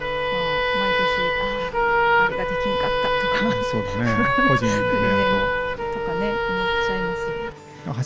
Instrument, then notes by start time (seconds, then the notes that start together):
oboe
0.00 B4
1.73 A#4
2.30 B4
4.04 C#5
4.61 B4
5.78 A#4